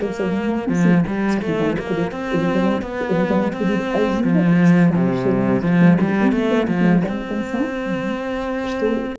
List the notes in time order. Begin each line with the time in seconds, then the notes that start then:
0.00 A#3
0.68 F3
1.07 G3
1.41 A3
1.78 A#3
2.11 C4
2.81 B3
3.52 C4
4.24 F3
4.94 C3
5.61 F3
6.01 G3
6.31 A3
6.67 F3
7.08 C4